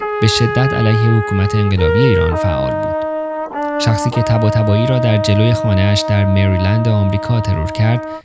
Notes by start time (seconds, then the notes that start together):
0.00 G#4
1.77 A#4
2.32 D#4
3.53 D4
4.13 D#4